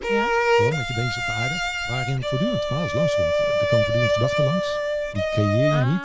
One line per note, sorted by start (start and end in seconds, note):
0.03 0.71 A#4
0.71 2.18 F5
2.22 5.15 D5
5.15 5.84 D#5